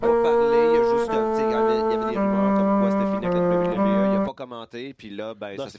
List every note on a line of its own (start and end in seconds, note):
0.02 1.06 A#3
1.06 2.13 A3
2.14 3.21 G3
3.21 3.75 F3
3.75 4.28 G3